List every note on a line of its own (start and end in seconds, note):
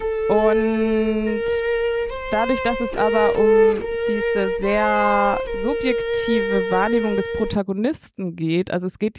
0.00 1.25 A4
1.26 2.10 A#4
2.10 2.94 C5
2.96 3.35 A#4
3.35 3.77 A4
3.81 4.62 A#4
4.62 5.46 C5
5.46 7.55 A#4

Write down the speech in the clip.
Und dadurch, dass es aber um diese sehr subjektive Wahrnehmung des Protagonisten geht, also es geht